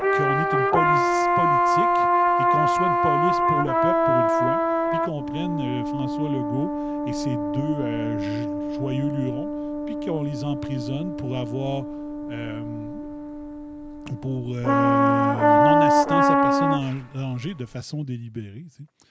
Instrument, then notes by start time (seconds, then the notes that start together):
trombone
0.00 G4
0.75 F4
3.66 E4
5.11 D4
14.65 C#4
15.39 D4
16.07 C#4